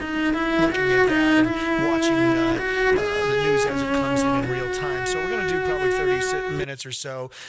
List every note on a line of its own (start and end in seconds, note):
0.00 0.34 D#4
0.34 0.71 E4
0.72 1.07 F#4
1.07 1.44 D#4
1.44 2.56 E4
2.58 2.95 F#4
2.96 3.69 G#4
3.69 4.43 C#4
4.43 6.64 F#4